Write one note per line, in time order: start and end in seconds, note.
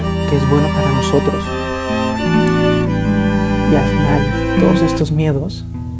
0.00 1.44 G3
0.00 2.17 G4
0.00 1.43 D5
0.00 1.43 A#5
1.43 2.17 C4
1.43 2.16 D#5
1.43 2.86 A5
2.18 2.85 D4
2.18 2.87 F#4
2.18 2.86 D5
2.85 4.28 G3
2.85 4.30 D4
2.85 5.00 B4
2.85 5.01 G5
4.30 5.01 C4
4.30 5.01 E4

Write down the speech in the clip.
que es bueno para nosotros. Y al final, todos estos miedos,